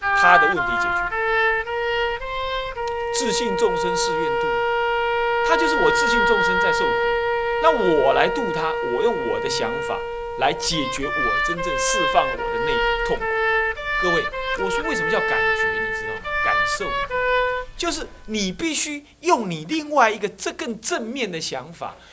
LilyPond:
\new Staff \with { instrumentName = "oboe" } { \time 4/4 \tempo 4 = 109 g'4 f'4 a'4 ais'4 | c''4 ais'2.~ | ais'1~ | ais'1~ |
ais'2.~ ais'8 c''8 | d''4 c''4. ais'4. | a'4 d''4 c''8 ais'8 a'4~ | a'4. d''4 cis''8 b'4 | }